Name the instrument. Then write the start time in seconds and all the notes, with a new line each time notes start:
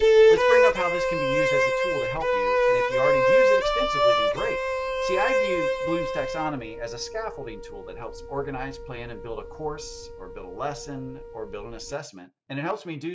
violin
0.00 A4
0.36 B4
0.73 C5
2.20 B4
2.90 C5
3.61 D5
4.36 C5
6.52 A#4